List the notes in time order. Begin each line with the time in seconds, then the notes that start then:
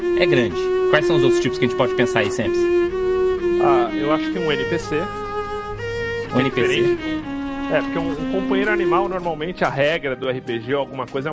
0.00 F4
0.51 F#4
0.99 F4
1.44 F#4
2.43 F4
2.90 F#4
3.39 F4
3.86 D#4
4.34 A#4
4.82 G#4
5.78 A#4
6.29 G#4
6.52 F#4
6.74 F4
6.98 D#4
7.23 C#4
8.16 C4
8.67 F4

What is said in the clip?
é grande. Quais são os outros tipos que a gente pode pensar aí sempre? Ah, eu acho que um NPC. Um é NPC? diferente de um- É, porque um, um, companheiro animal, normalmente a regra do RPG ou alguma coisa é